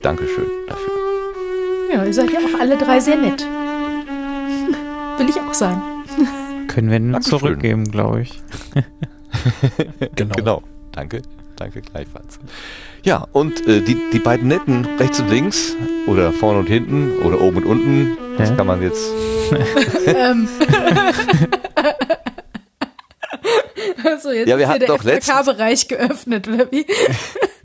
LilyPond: \new Staff \with { instrumentName = "viola" } { \time 4/4 \tempo 4 = 89 fis'4 g'4 fis'4 e'4 | d'8 cis'8 d'4 cis'4 d'4~ | d'4 cis'4 d'2~ | d'1~ |
d'1 | e'4. d'16 cis'16 d'4 e'4~ | e'4 fis'4 e'4 b4 | a4. fis8 b2 | }